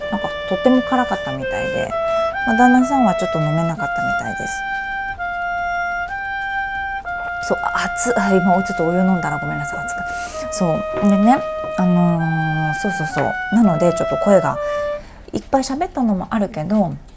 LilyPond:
\new Staff \with { instrumentName = "clarinet" } { \time 4/4 \tempo 4 = 128 d''2. c''4 | e''4 g''4 e''2 | f''4 g''2 f''4~ | f''4 g''2 f''4~ |
f''1~ | f''2 dis''2~ | dis''2 g''2 | fis''4 e''2 d''4 | }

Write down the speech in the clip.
なんかとっても辛かったみたいで、まあ、旦那さんはちょっと飲めなかったみたいです。そう熱い今ちょっとお湯飲んだらごめんなさい熱く。そう。でねあのー、そうそうそう。なのでちょっと声がいっぱい喋ったのもあるけど